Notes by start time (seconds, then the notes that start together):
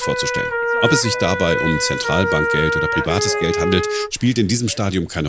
0.00 B4
0.50 A#4
1.03 B4
2.04 A#4
3.08 G#4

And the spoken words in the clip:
vorzustellen. Ob es sich dabei um Zentralbankgeld oder privates Geld handelt, spielt in diesem Stadium keine